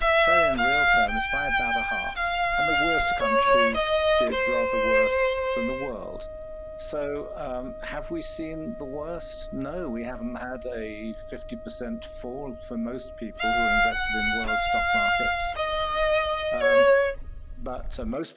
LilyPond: \new Staff \with { instrumentName = "violin" } { \time 4/4 \tempo 4 = 112 e''4 f''4 g''2 | f''2 cis''4 dis''4 | c''2. dis''4~ | dis''1~ |
dis''1~ | dis''1~ | dis''4 f''4 fis''4 f''4~ | f''4 dis''2 cis''4 | }